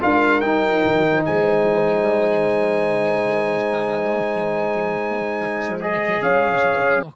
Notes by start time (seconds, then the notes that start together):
0.00 D4 F4 A#4 F5
0.40 D#4 G5
0.84 D#3
1.24 G#3 C5 G#5
5.80 G#4 D#5
6.21 C#4 C#5 F5